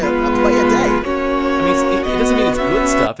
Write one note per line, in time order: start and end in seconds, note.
0.00 1.02 G#3
0.00 1.03 B3
0.00 1.04 F4
0.00 1.04 B4
1.02 2.05 A#3
1.02 2.06 C#4
1.02 3.07 F#4
1.02 2.03 C#5
2.03 2.57 B3
2.03 3.07 B3
2.03 2.55 D#5
2.57 3.07 C#4
2.57 3.07 E5